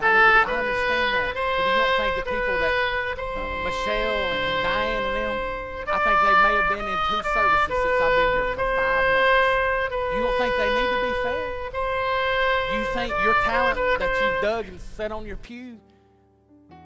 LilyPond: \new Staff \with { instrumentName = "oboe" } { \time 4/4 \tempo 4 = 133 a'4 b'2 c''4~ | c''4 b'2 c''4~ | c''1~ | c''4 d''2 dis''4 |
d''4 b'2 c''4~ | c''2 b'2~ | b'2 c''2~ | c''4 d''4 c''8 b'8 c''4 | }